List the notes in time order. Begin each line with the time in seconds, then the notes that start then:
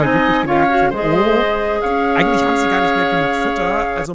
0.00 C4 D#4 D#5 G#5
0.45 C#4 F4 C#5 F5
0.68 F#4
0.89 G#3 G#4 C5 D#5
1.81 C#4 C#5 F5